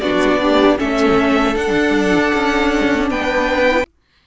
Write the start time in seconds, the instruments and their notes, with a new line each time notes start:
0.00 cello B3, viola D4, violin F#4 D5
0.39 violin D4, viola G4
0.77 cello A3, viola C#4, violin A4 E5
1.54 viola D4, cello D4, violin F#5
2.33 cello C#4
3.10 cello B3, violin B4 G5